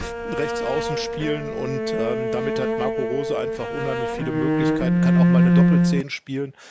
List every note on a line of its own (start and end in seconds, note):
0.00 1.20 A#3
1.22 3.58 A3
3.58 4.18 A#3
4.20 4.80 D#3
4.81 6.01 F3